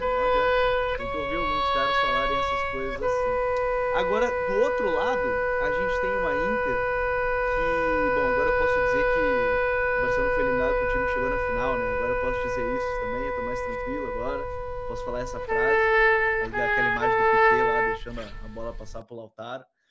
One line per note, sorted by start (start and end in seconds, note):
0.00 0.98 B4
0.98 2.98 C#5
3.00 15.47 B4
15.47 16.47 A4
16.52 17.00 G#4
17.00 18.00 A4